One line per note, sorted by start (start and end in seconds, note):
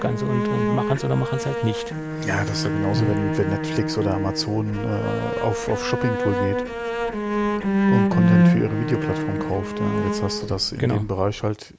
0.00 0.95 G#3
0.97 1.90 A#3
1.90 4.73 D#3
4.73 5.68 A#3
5.71 6.66 B3
6.66 7.13 A#3
7.13 7.60 G#3
7.63 8.10 G3
8.10 8.57 F3
8.57 9.52 D#3
9.52 10.47 G#3